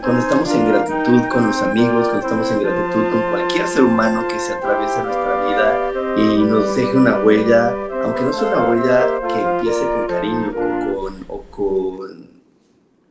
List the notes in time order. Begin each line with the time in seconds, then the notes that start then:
0.00 C4 D#4 C5 G#5
0.42 D4 F4 A#4 F5
0.85 D#4 G5
1.30 C4 C5
1.73 A#3 F4 D5
2.21 C4 E4 C5
2.60 F3 F4 A5
4.15 F4
4.61 E4 G4 G5
5.03 B3 D5 F5
5.93 C4 C5 D#5
6.34 G3 B4 D5
7.89 C4 C5 E5
8.12 B3
8.30 A3 A4 F5
8.55 A#3
8.74 C4 G4 E5
8.99 A#3
9.20 A3 F4 F5
9.42 F3
9.64 A#3 A#4 D5
10.07 F3 A4 C5
10.30 D#4
10.50 A#2 D4 F4 A#4